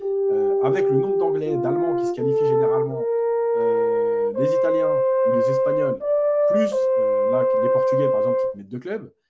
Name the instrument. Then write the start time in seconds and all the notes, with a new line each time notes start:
horn
0.00 G4
1.45 F4
2.17 A4
2.89 A#4
4.34 C5
6.00 D5
6.72 C5